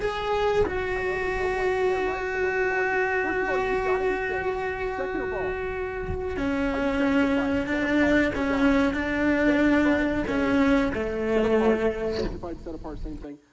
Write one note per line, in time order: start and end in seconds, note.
0.00 0.65 G#4
0.66 6.36 F#4
6.36 7.66 C#4
7.66 8.32 D4
8.34 8.93 C#4
8.93 10.24 D4
10.27 10.92 C#4
10.93 12.24 A3